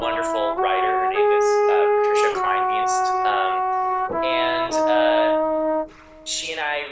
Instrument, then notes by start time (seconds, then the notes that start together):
trombone
0.00 E4
0.57 F#4
1.14 G#4
2.34 F#4
4.12 E4
4.70 D#4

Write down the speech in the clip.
wonderful writer. Her name is uh, Patricia Klindienst. And uh, she and I